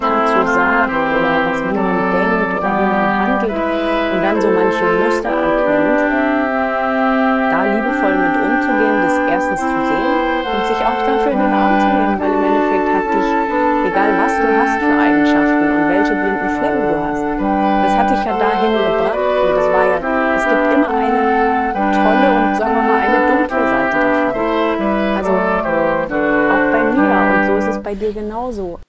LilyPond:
<<
  \new Staff \with { instrumentName = "flute" } { \time 4/4 \tempo 4 = 69 c''2 d''2 | e''4 c''4 d''4 e''4~ | e''4 g''2. | fis''4 g''4 a''2 |
g''4 fis''2. | g''4 fis''8 e''8 d''4 e''4 | fis''4 g''4 fis''4 e''4~ | e''4 d''8 c''8 b'8 c''8 b'4 | }
  \new Staff \with { instrumentName = "oboe" } { \time 4/4 e'8 f'8 g'4 a'4 g'4 | b'4 a'4 g'2~ | g'2. c''4~ | c''4 b'4 a'2~ |
a'1 | b'4 c''4 b'8 a'8 g'4 | a'4 b'4 a'4 g'4 | c''8 b'8 a'8 g'8 fis'4 g'4 | }
  \new Staff \with { instrumentName = "clarinet" } { \time 4/4 c'2. b4 | e'4. f'8 e'8 d'4 c'8~ | c'4 d'2 e'4 | a'4 d'4 fis'4 e'8 d'8 |
e'8 cis'8 d'2.~ | d'4 a'8 g'8 fis'4 e'8 d'8 | c'4 d'4 c'8 d'8 e'8 d'8 | e'4 a4 d'2 | }
  \new Staff \with { instrumentName = "bassoon" } { \time 4/4 a4 e4 fis4 g4 | gis4 a4 b4 c'4~ | c'2 b4 c'8 b8 | a4 g4 d'4 cis'8 b8 |
cis'8 a8 d'2 d4 | g4 a4 b4 c'8 b8 | a4 g4 a8 b8 c'8 b8 | a8 g8 fis8 e8 d4 g4 | }
>>